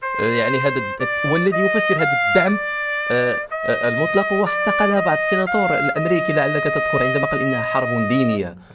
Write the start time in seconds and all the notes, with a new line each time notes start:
0.02 C5
0.99 D5
1.51 D#5
1.98 F5
2.47 D5
3.50 D#5
4.45 D5
4.95 D#5
5.45 F5
5.95 D#5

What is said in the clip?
آه، يعني هذا والذي يفسر هذا الدعم آه، المطلق وحتى قالها بعض السيناتور الأمريكي لعلك تذكر عندما قال إنها حرب دينية.